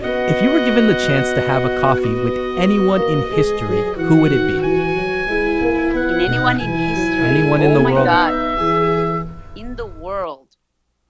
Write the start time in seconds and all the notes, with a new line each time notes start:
0.00 B3 F#4 D#5 F#5
1.96 B4
2.02 D#5
2.95 A#3
3.30 G#3 G#4
3.67 F#3
3.94 E3 F#4 F#5
4.28 D#3
4.62 E3 G#5
4.95 F#3
5.27 G#3 E4
5.60 A#3
5.93 B3 F#5
6.26 B2 D#4
6.58 E3 E4 G#5
6.94 F#3
7.26 G#3
7.58 A3
7.92 B3 D#4 F#5
8.26 E5
8.56 E3 G#4